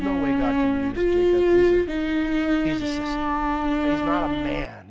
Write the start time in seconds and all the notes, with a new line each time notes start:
0.00 C#4
0.96 F4
1.87 D#4
2.79 D4